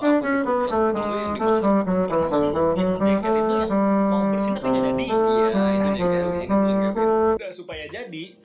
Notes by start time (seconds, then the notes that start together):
0.01 D4
0.22 C#4
0.44 B3
0.70 A3
0.93 G#3
1.38 A3
1.61 G3
1.85 F#3
2.09 E3
2.30 D3
2.52 E3
2.75 F#3
2.98 G3
3.21 A3
3.68 G3
4.61 C3
5.07 A3
5.52 G3
5.98 F3
6.48 G3
6.94 A3